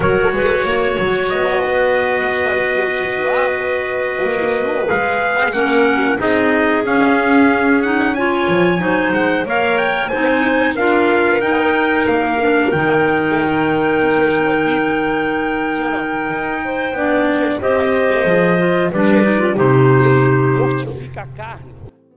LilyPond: <<
  \new Staff \with { instrumentName = "trumpet" } { \time 4/4 \tempo 4 = 92 cis''2 dis''2~ | dis''2.~ dis''8 f''8~ | f''8 fis''4 dis''4 f''4. | fis''8 gis''4. fis''8 f''8 g''8 gis''8~ |
gis''8 f''4 g''4 f''4 g''8~ | g''1~ | g''2. dis''4~ | dis''4 d''4 c''2 | }
  \new Staff \with { instrumentName = "clarinet" } { \time 4/4 ais'8 b'8 cis''4. b'4.~ | b'1~ | b'8 ais'4 gis'2~ gis'8~ | gis'8 cis''4 c''4 cis''4 c''8~ |
c''8 ais'2.~ ais'8~ | ais'1~ | ais'4. c''8 d''4 c''4~ | c''4 b'4 g'2 | }
  \new Staff \with { instrumentName = "clarinet" } { \time 4/4 fis'1~ | fis'2.~ fis'8 gis'8~ | gis'8 cis'4 dis'4 cis'4. | dis'8 f'4 dis'4 ais'4 dis'8~ |
dis'8 f'4 dis'4. d'8 dis'8~ | dis'1~ | dis'2 d'4 g'4 | gis'8 f'8 d'8 dis'16 f'16 dis'2 | }
  \new Staff \with { instrumentName = "double bass" } { \time 4/4 fis8 gis8 ais8 fis8 b2~ | b2~ b8 ais4 gis8~ | gis8 ais4 c'4 cis'4.~ | cis'4 f8 fis8 gis8 ais4 c'8~ |
c'8 d'4 dis'4 ais4 dis8~ | dis1~ | dis4 dis'4 b4 c'4 | f4 g4 c2 | }
>>